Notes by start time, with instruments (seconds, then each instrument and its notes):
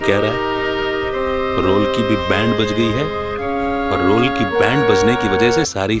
0.00 bassoon D#4, clarinet G4, oboe A#4, flute D#5
1.12 bassoon C4, oboe C5
2.27 bassoon G#3, clarinet G#4
3.37 bassoon C#4, oboe C#5, flute F5
4.50 bassoon A#3, clarinet A#4, flute F#5